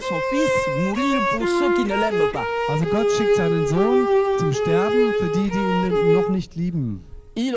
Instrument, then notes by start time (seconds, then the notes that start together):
violin
0.00 C5
0.95 C#5
1.40 F4
1.89 A#4
2.10 G#4
2.35 A#4
2.83 G#4
3.74 G4
4.52 G#4
5.49 A#4
5.89 G#4